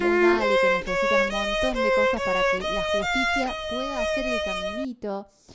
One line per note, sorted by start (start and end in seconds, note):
0.00 0.39 F4
0.39 0.82 C5
0.86 1.29 C#5
1.30 1.73 D#5
1.73 2.16 C5
2.16 2.60 C#5
2.60 3.02 D#5
3.02 3.45 F5
3.47 4.85 D#5